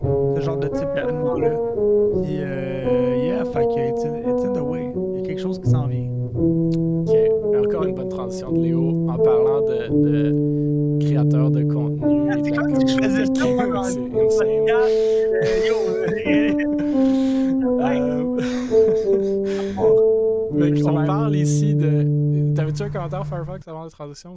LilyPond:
\new Staff \with { instrumentName = "tuba" } { \time 4/4 \tempo 4 = 85 cis4 cis'8 b8 ais8 gis8 fis4 | b4 ais4 b4 fis4 | b,4 e4 a8 gis8 fis4 | e4 a4 d2~ |
d4 d'4 c'4 b4 | a2. d'4 | c'4 b4. a8 g4 | a4 d2. | }